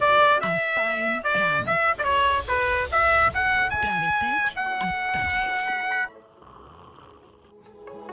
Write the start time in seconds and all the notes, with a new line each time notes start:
0.00 D5
0.40 E5
1.23 D5
1.66 E5
1.98 C#5 D5
2.48 B4
2.91 E5
3.33 F#5
3.70 G#5
4.55 F#5